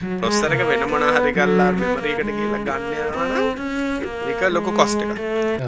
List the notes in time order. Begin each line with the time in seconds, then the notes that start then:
0.01 F#3
0.23 G#3
0.44 A#3
0.89 B3
1.34 F#3
1.78 B3
1.98 A#3
2.21 G#3
2.68 A#3
3.14 C4
3.57 C#4
4.04 A#3
4.49 G#3
5.17 A3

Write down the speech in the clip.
ප්‍රොස්සරක වෙන මොන හරි ගල්ලාර් මෙමරීකට ගිහිල්ලා ගන්නයනවානම් එක ලොකු කොස්ට එකක්.